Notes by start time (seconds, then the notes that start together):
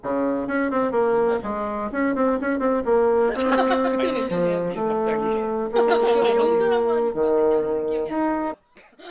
0.03 C#3
0.47 C#4
0.70 C4
0.91 A#3
1.43 G#3
1.91 C#4
2.15 C4
2.40 C#4
2.59 C4
2.85 A#3
3.34 C4
4.30 F3
4.74 A3
5.71 A#3
7.13 D#3
8.09 D#4